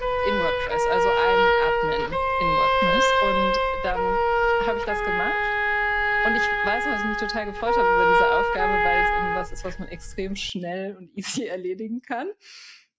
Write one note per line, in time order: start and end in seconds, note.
0.00 0.69 B4
0.70 2.08 A#4
2.11 3.94 C5
3.94 4.86 A#4
4.86 7.63 G#4
7.65 8.58 A#4
8.58 9.50 G#4